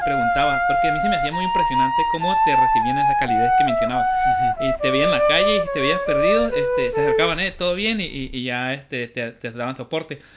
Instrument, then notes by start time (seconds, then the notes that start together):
flute
0.00 F5
1.31 A#5
2.20 A5
2.82 G#5
3.26 F#5
3.67 E5
3.90 F#5
4.56 E5
4.79 D5
5.64 C#5
6.05 D5
6.49 B4
6.92 A4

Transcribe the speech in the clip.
preguntaba, porque a mí se me hacía muy impresionante cómo te recibían esa calidez que mencionaba. Y te veían en la calle y si te veías perdido, este, se acercaban, eh, todo bien y, y, ya este, te, te, daban soporte.